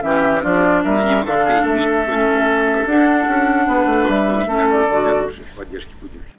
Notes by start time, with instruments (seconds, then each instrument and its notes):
0.00 bassoon E3, clarinet C#4, oboe G4, flute E5
0.40 bassoon F3, clarinet D4, oboe F4, flute D5
0.84 bassoon G3, oboe A#4, flute E5
1.01 clarinet C#4
1.24 bassoon D3, clarinet D4, oboe A4, flute F5
1.45 oboe G#4
1.61 bassoon A3, oboe A4, flute E5
2.08 clarinet C#4
2.85 bassoon D4, clarinet D4, flute F#5
3.27 bassoon C#4
3.66 bassoon B3, oboe B4
3.85 bassoon A3
4.08 bassoon G3, flute E5
4.46 bassoon A3, clarinet C#4, oboe A4
4.70 flute D5
4.89 bassoon D3, clarinet F#4